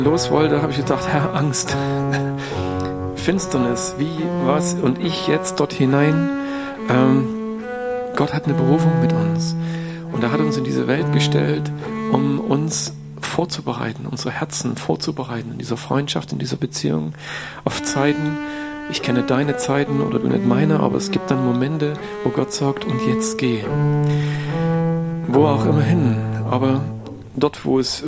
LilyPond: \new Staff \with { instrumentName = "double bass" } { \time 4/4 \tempo 4 = 71 b,4 fis4 cis4 fis,4 | fis4 f4 fis4 cis'4 | a4 b4 e2 | a4 d4 a4 d4~ |
d1~ | d4 d'4. cis'8 b8 a8 | g4 fis4 gis4 a4 | d4 e4 a,2 | }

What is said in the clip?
los wollte, habe ich gedacht, Herr, Angst, Finsternis, wie, was, und ich jetzt dort hinein. Ähm, Gott hat eine Berufung mit uns. Und er hat uns in diese Welt gestellt, um uns vorzubereiten, unsere Herzen vorzubereiten in dieser Freundschaft, in dieser Beziehung, auf Zeiten. Ich kenne deine Zeiten oder du nicht meine, aber es gibt dann Momente, wo Gott sagt, und jetzt geh. Wo auch immer hin. Aber dort, wo es,